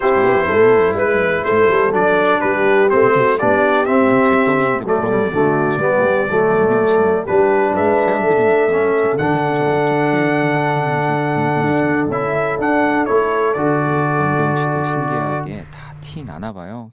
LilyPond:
<<
  \new Staff \with { instrumentName = "trumpet" } { \time 4/4 \tempo 4 = 124 c''2 b'4 c''4 | d''4 b'4 c''4 d''4 | e''2 d''2~ | d''2. b'4 |
e''2. fis''4~ | fis''1~ | fis''4 e''4 fis''4 cis''4 | d''1 | }
  \new Staff \with { instrumentName = "horn" } { \time 4/4 g'4 a'4 b'4 a'4~ | a'4 g'4. fis'8 g'4~ | g'2 a'4 fis'4 | g'4 a'2 g'4 |
b'4 a'2.~ | a'1~ | a'1~ | a'1 | }
  \new Staff \with { instrumentName = "trombone" } { \time 4/4 e'1 | d'2 c'4 d'4 | c'2 a8 g8 a4 | b4 a2 d'4~ |
d'2 cis'4 d'4~ | d'1~ | d'4 e'4 d'4 e'4 | fis'1 | }
  \new Staff \with { instrumentName = "tuba" } { \time 4/4 c'8 b8 a4 gis4 a8 g8 | fis4 g4 a4 b4 | c'2 fis4 d4 | g4 fis2 g4 |
gis4 a2 d4~ | d1 | d'4 cis'4 d'4 a4 | d1 | }
>>